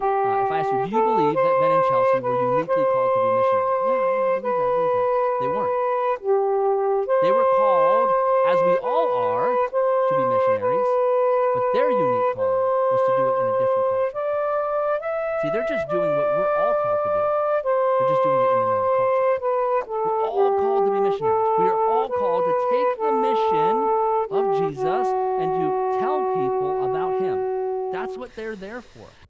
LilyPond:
\new Staff \with { instrumentName = "saxophone" } { \time 4/4 \tempo 4 = 68 g'4 a'8 c''4 b'8 c''4~ | c''4 b'2 g'4 | c''2 b'4 c''4 | b'2 c''2 |
d''4 e''4 d''2 | c''2 b'8 a'8 g'4 | a'4 b'4 a'4. g'8 | fis'1 | }